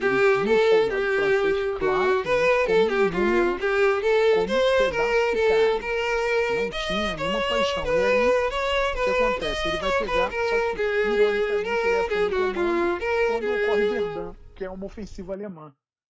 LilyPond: \new Staff \with { instrumentName = "violin" } { \time 4/4 \tempo 4 = 134 g'4 a'4 g'2 | fis'4 b'4 a'8 g'8 f'4 | g'4 a'4 c''4 ais'4 | a'4 ais'2 dis''4 |
cis''4. b'4. cis''4 | b'4 dis''4 cis''8 b'8 ais'4 | gis'2 ais'4 gis'8 fis'8 | f'4 ais'4 gis'2 | }